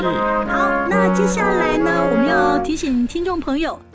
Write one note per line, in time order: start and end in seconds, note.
0.00 0.90 G#3
0.00 0.44 G#3
0.00 0.45 D#4
0.00 0.46 C5
0.44 0.88 C#3
0.44 0.89 F4
0.44 0.90 C#5
0.89 1.34 F#3
0.89 1.57 F#3
0.89 1.34 C#4
0.89 1.12 A#4
1.13 1.36 B4
1.34 1.81 B2
1.34 1.78 D#4
1.34 2.26 G#4
1.57 1.65 F3
1.65 1.76 D#3
1.78 2.23 C#3
1.78 2.24 F3
1.78 2.67 C#4
2.23 2.68 F#2
2.23 2.69 A#3
2.23 2.71 F#4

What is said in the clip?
是，好，那接下来呢，我们要提醒听众朋友。